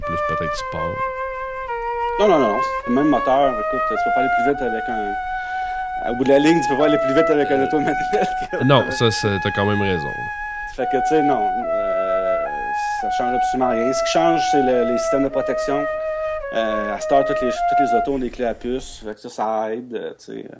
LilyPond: \new Staff \with { instrumentName = "flute" } { \time 4/4 \tempo 4 = 106 d''4 c''2 ais'4 | c''4 cis''4 dis''4 f''4 | fis''2. gis''4 | e''4 fis''2 gis''4~ |
gis''2. fis''4~ | fis''8 e''4. gis''4 fis''4 | e''4 fis''4 e''4 dis''4~ | dis''4 cis''4 dis''4 f''4 | }